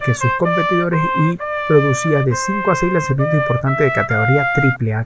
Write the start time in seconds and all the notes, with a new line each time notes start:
0.00 D5
0.20 C5
0.44 D5
0.91 C5
1.39 D5
2.30 C5
3.17 D5
3.65 E5
4.08 F5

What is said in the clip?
que sus competidores y producía de 5 a 6 lanzamientos importantes de categoría AAA